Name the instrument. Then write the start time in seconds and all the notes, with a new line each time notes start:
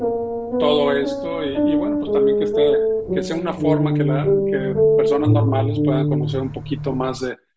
tuba
0.00 A#3
0.51 B3
1.02 C#4
1.54 D4
2.06 G#3
2.52 A3
3.08 F#3
3.58 D3
4.23 G3
4.75 A3
5.24 A2
5.73 D3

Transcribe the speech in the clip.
todo esto y, y, bueno, pues también que esté, que sea una forma que, la, que personas normales puedan conocer un poquito más de,